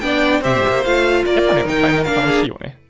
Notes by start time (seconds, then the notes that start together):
0.00 B3 D4 D5 G5
0.41 C4 G4 C5 E5
0.67 A#3
0.83 A3 F4 F5
1.25 A#3 A#4 D5
1.63 D#3 D#4 G5
2.03 A#3 D4 F5
2.26 G#4